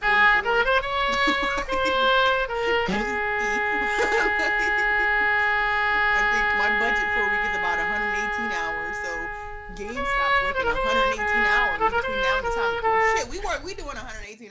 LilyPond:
\new Staff \with { instrumentName = "oboe" } { \time 4/4 \tempo 4 = 145 gis'4 ais'8 c''8 cis''2 | c''2 ais'4 gis'4~ | gis'1~ | gis'1~ |
gis'1~ | gis'1 | cis''4. c''16 ais'16 c''4 gis'4~ | gis'8 a'16 ais'16 c''4 ais'4 a'4 | }